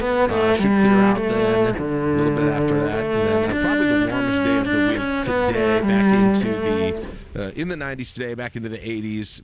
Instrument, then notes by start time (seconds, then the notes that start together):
cello
0.00 B3
0.29 A3
0.58 G3
1.16 A3
1.78 D3
2.91 A3
3.51 D4
4.10 C#4
4.65 D4
4.97 C#4
5.26 B3
5.53 A3
5.82 G3
6.43 A3